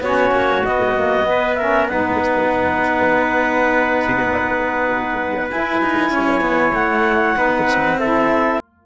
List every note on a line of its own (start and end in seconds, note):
0.00 0.31 B3
0.00 0.63 C#4
0.00 1.28 F#4
0.00 0.64 C#5
0.31 0.62 A#3
0.63 0.94 B3
0.63 5.50 B3
0.63 1.55 D#5
0.95 1.22 A#3
1.22 1.54 B3
1.29 1.58 B4
1.55 1.89 C#4
1.55 1.89 A#4
1.55 1.86 E5
1.89 5.49 D#4
1.89 6.12 B4
1.89 5.48 F#5
5.50 7.34 E4
5.50 5.81 E4
5.50 6.74 G#5
5.81 6.10 D#4
6.10 6.40 C#4
6.10 7.37 C#5
6.40 6.72 B3
6.73 7.35 A3
6.73 7.99 F#5
7.34 7.67 B3
7.34 7.97 D#4
7.34 7.99 B4
7.68 8.60 C4
7.99 8.60 E4
7.99 8.60 A4
7.99 8.60 E5